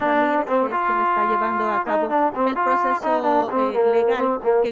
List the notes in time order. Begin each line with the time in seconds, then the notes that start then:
0.00 D4
0.47 C4
0.71 F4
1.86 D#4
2.09 D4
2.34 C4
2.55 F4
3.02 D#4
3.22 D4
3.50 C4
3.72 A#3
4.16 C4
4.43 A#3